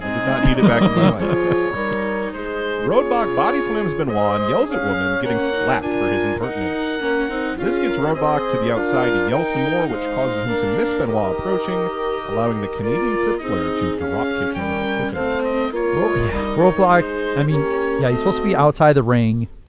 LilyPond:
<<
  \new Staff \with { instrumentName = "oboe" } { \time 4/4 \tempo 4 = 103 gis'4 dis''4 cis''2 | c''4 cis''2 dis''4 | f''4 fis''4 gis''4 fis''4~ | fis''4 f''4 dis''4 f''4 |
g''4 f''2 dis''4~ | dis''2 d''4 dis''4 | f''4 g''4 f''8 dis''8 cis''4 | dis''8 cis''8 c''4 cis''4 dis''4 | }
  \new Staff \with { instrumentName = "horn" } { \time 4/4 dis'2 gis'4 ais'4 | gis'2. c''4 | cis''2 ais'2~ | ais'4 gis'8 ais'8 c''4 ais'4~ |
ais'4 c''4 ais'2~ | ais'2. gis'4~ | gis'4 ais'4 c''4 ais'4~ | ais'4 gis'4 g'4 fis'4 | }
  \new Staff \with { instrumentName = "viola" } { \time 4/4 c'4 ais4 f'4 dis'4~ | dis'4 f'2 gis'4~ | gis'4 cis'8 dis'8 f'4 dis'4 | cis'8 dis'8 f'8. fis'16 gis'4 f'4 |
dis'2 d'4 g'4~ | g'2 f'4 dis'4 | cis'2 c'4 f'4 | dis'2 cis'4 c'4 | }
  \new Staff \with { instrumentName = "bassoon" } { \time 4/4 gis4 g4 f4 g4 | gis4 cis2 gis4 | cis'4 ais4 d'4 dis'4 | ais8 c'8 cis'4 c'4 d'4 |
dis'4 gis4 ais4 dis4~ | dis2 ais4 c'4 | cis'4 g4 a4 ais8 gis8 | g8 dis8 gis4 ais4 a4 | }
>>